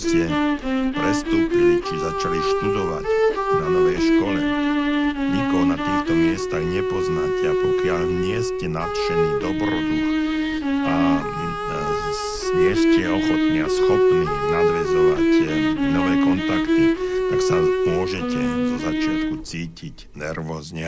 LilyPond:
\new Staff \with { instrumentName = "viola" } { \time 4/4 \tempo 4 = 99 e'8 d'8 c'8 d'8 e'8 f'8 g'4~ | g'4 a'8 g'8 fis'8 e'8 d'4~ | d'8 cis'4 d'8 e'8 fis'4.~ | fis'2~ fis'8 gis'4 dis'8~ |
dis'4. cis'4 gis'4.~ | gis'8 fis'8 e'8 dis'4 fis'4 gis'8~ | gis'8 fis'8 e'8 dis'8 cis'4 dis'8 e'8 | fis'2 b4 dis'4 | }